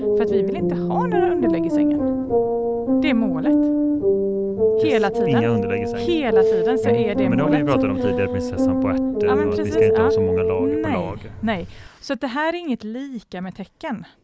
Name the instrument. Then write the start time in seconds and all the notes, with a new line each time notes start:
tuba
0.00 G#3
0.29 G3
0.58 F3
1.11 F4
1.42 E4
1.69 D4
1.98 C4
2.29 A#3
2.86 C4
3.43 D4
4.01 G3
4.57 A3
5.12 A#3
6.27 A3
6.84 A#3
7.14 C4
7.42 D4
7.72 C4
7.98 B3
8.56 C4
9.13 G#3
9.72 A3